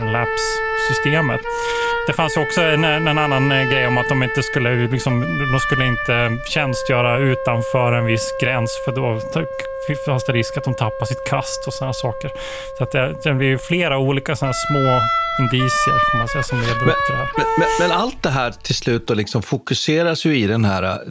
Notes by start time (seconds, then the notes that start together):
0.00 A4
1.43 A#4
2.18 A4
5.08 D5
6.51 C5
14.44 E5
15.58 D5
16.26 C#5
16.48 B4
16.63 C#5
17.34 A4